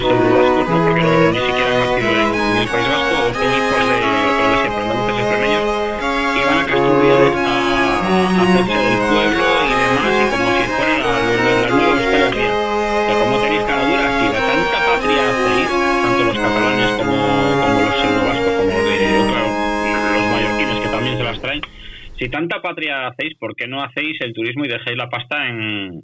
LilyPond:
<<
  \new Staff \with { instrumentName = "violin" } { \time 4/4 \tempo 4 = 90 b'4. cis''8 dis''4 e''8 gis''8 | fis''4 gis''4 e''4 dis''4~ | dis''4 f''4 cis''4 gis''4 | ais''4 gis''8 fis''4 gis''4.~ |
gis''8 fis''4 f''4 dis''4.~ | dis''8 f''4 g''4 gis''4.~ | gis''8 fis''4 f''2~ f''8 | ais''4 gis''2. | }
  \new Staff \with { instrumentName = "viola" } { \time 4/4 fis'4 gis'8 ais'8 b'2 | cis''4 dis''4 cis''4 c''4~ | c''4 cis''4 gis'4 cis''4~ | cis''4 c''4 cis''8 dis''8 c''8 cis''8 |
c''8 ais'4 gis'8 ais'8 c''4.~ | c''8 cis''2 dis''4 cis''8~ | cis''8 c''4 gis'2 ais'8~ | ais'4 c''2. | }
  \new Staff \with { instrumentName = "saxophone" } { \time 4/4 dis'4 e'4 fis'4 e'8 dis'8 | cis'4 gis'2.~ | gis'2 f'2 | fis'8 f'8 dis'4 gis'4 fis'8 f'8 |
dis'8 cis'8 dis'8 f'8 fis'8 gis'4.~ | gis'4. ais'4 gis'8 fis'8 f'8~ | f'8 dis'4 cis'2~ cis'8~ | cis'8 dis'2.~ dis'8 | }
  \new Staff \with { instrumentName = "cello" } { \time 4/4 b4 e4 b4 gis4 | ais4 c'4 cis'4 gis4~ | gis4 cis'4 cis4 cis'4 | fis4 gis4 ais8 c'8 gis8 cis'8 |
dis'8 ais8 c'8 cis'4 gis4.~ | gis8 cis'4 c'8 ais8 c'4 cis'8~ | cis'8 gis4 cis4 cis'8 c'8 ais8 | gis8 g8 gis2. | }
>>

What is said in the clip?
pseudo vascos, ¿no? Porque no, ni siquiera han nacido en, el País Vasco o son hijos de lo de siempre, andaluces extremeños y van a Casturdiales a, hacerse del pueblo y demás, y como si fuera la, nueva Euskal Herria. O ¿cómo tenéis cara dura? Si tanta patria hacéis, tanto los catalanes como, como los pseudovascos, como los de otra, los mallorquines que también se las traen, si tanta patria hacéis, ¿por qué no hacéis el turismo y dejáis la pasta en,